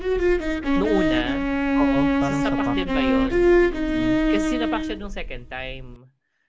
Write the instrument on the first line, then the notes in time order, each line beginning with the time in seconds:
viola
0.00 F#4
0.19 F4
0.39 D#4
0.64 C#4
0.83 D#4
1.25 C#4
2.87 C4
3.31 F4
3.72 D#4